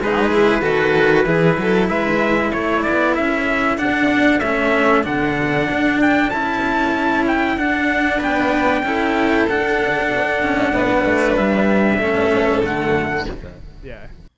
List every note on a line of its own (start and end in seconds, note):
0.00 0.62 G#3
0.00 0.32 D#4
0.00 0.62 G#4
0.00 1.88 B4
0.32 0.61 E4
0.61 1.25 D#3
0.61 1.25 F#4
0.61 1.25 A4
1.25 1.57 E3
1.25 3.77 E4
1.25 1.57 G#4
1.57 1.88 F#3
1.57 1.89 A4
1.88 2.51 G#3
1.88 2.52 B4
1.88 2.51 E5
2.52 2.85 A3
2.52 8.17 A4
2.52 2.82 C#5
2.82 3.14 D5
2.89 3.18 B3
3.14 3.77 C#4
3.14 3.77 E5
3.77 4.40 D4
3.77 4.41 D4
3.77 4.39 F#5
4.39 5.05 A3
4.39 5.03 C#4
4.39 5.02 E5
5.03 5.68 D3
5.03 6.29 D4
5.03 6.00 F#5
5.70 6.33 D4
6.01 6.29 G5
6.29 7.56 C#4
6.29 7.57 E4
6.29 7.24 A5
7.27 7.58 G5
7.56 8.19 D4
7.56 8.84 D4
7.56 8.21 F#5
8.17 8.83 B3
8.17 8.81 B4
8.17 9.48 G5
8.83 9.46 C#4
8.83 9.48 E4
8.83 10.73 A4
9.48 10.42 D4
9.48 12.01 D4
9.48 11.36 F#5
10.42 10.73 C#4
10.73 11.04 B3
10.73 11.99 B4
11.04 11.36 A3
11.36 11.98 G3
11.36 12.62 E5
11.98 12.61 A3
11.98 12.62 C#4
11.98 13.26 A4
12.62 13.26 D3
12.62 13.26 A3
12.62 13.28 F#5